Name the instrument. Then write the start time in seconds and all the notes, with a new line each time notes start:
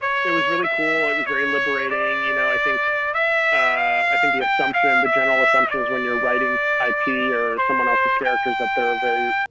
trumpet
0.01 C#5
0.63 E5
1.26 C#5
1.89 D5
3.13 E5
3.77 F5
4.40 G5
4.73 F5
5.05 E5
5.70 D5
7.57 C5
8.24 G5